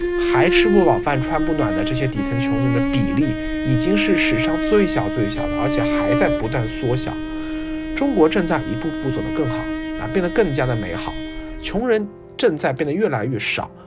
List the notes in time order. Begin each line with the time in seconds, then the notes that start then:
0.00 F4
1.07 D#4
2.14 C#4
3.21 D#4
5.35 D4
6.43 D#4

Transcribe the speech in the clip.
还吃不饱饭、穿不暖的这些底层穷人的比例，已经是史上最小最小的，而且还在不断缩小。中国正在一步步走得更好啊，变得更加的美好。穷人正在变得越来越少，